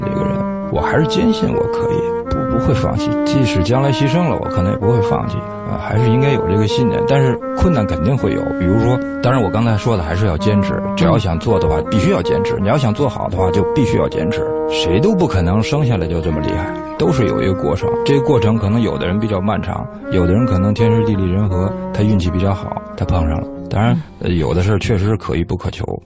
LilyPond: \new Staff \with { instrumentName = "bassoon" } { \time 4/4 \tempo 4 = 81 g4 a4 ais4 c'4 | d'4 dis'4 c'8 ais8 gis4 | a4 ais4 c'4 cis'4~ | cis'4 gis4 g4 gis8 ais8 |
c'8 ais8 gis4 ais4 dis4~ | dis2 dis'4 c'4 | ais4 gis2 cis'8 c'8 | ais8 gis8 fis4 gis4 cis4 | }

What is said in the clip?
这个人，我还是坚信我可以，不不会放弃。即使将来牺牲了，我可能也不会放弃。啊，还是应该有这个信念。但是困难肯定会有，比如说，当然我刚才说的还是要坚持。只要想做的话，必须要坚持。你要想做好的话，就必须要坚持。谁都不可能生下来就这么厉害，都是有一个过程。这个过程可能有的人比较漫长，有的人可能天时地利人和，他运气比较好，他碰上了。当然，有的事儿确实是可遇不可求。